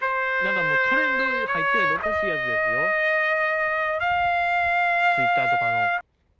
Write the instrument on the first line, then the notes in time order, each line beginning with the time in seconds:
trumpet
0.01 C5
1.47 C#5
2.02 D#5
4.00 F5